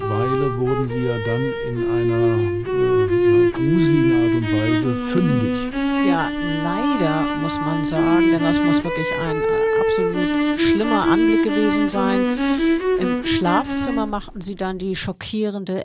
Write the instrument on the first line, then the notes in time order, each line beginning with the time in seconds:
viola
0.00 G4
0.65 G#4
0.89 A#4
1.75 F4
2.65 F#4
3.08 F4
3.56 E4
4.42 D#4
4.82 B3
5.72 C#4
6.18 D4
7.95 E4
8.38 D4
8.84 B4
9.25 A4
10.13 D4
10.57 E4
10.82 D4
11.03 E4
11.47 D4
11.93 B3
12.36 C#4
12.58 E4
12.79 F#4
12.99 B3
13.24 E4
13.44 D4
13.65 C#4